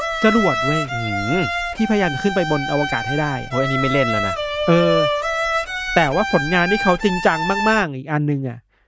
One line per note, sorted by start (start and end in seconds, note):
0.00 0.87 E5
0.87 1.74 F5
1.77 3.50 G5
3.50 4.35 E5
4.35 5.22 D5
5.22 5.65 E5
5.66 6.09 F#5
6.11 6.98 G5
7.00 7.83 A5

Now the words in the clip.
จรวดเว้ยอืมที่พยายามจะขึ้นไปบนอวกาศให้ได้อะ โอ้ยอันนี้ไม่เล่นแล้วนะเออแต่ว่าผลงานที่เขาจริงจังมาก ๆ อีกอันหนึ่งอะ